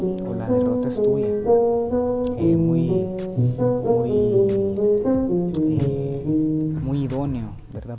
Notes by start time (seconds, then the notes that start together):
0.00 F#3
0.47 B3
0.95 G#3
1.45 A#3
1.90 B3
2.39 E3
2.88 F#3
3.36 B2
3.58 B3
3.84 A#3
4.08 G#3
4.31 G3
4.76 G#3
5.04 C4
5.28 F3
5.52 D#3
5.76 C#3
6.24 D#3